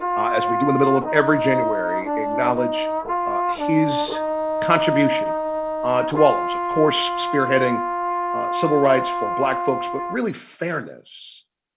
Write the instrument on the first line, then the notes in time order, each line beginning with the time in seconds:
trombone
0.00 F4
1.04 D#4
2.04 D4
2.54 D#4
3.07 F4
3.57 D4
4.10 D#4
6.15 F4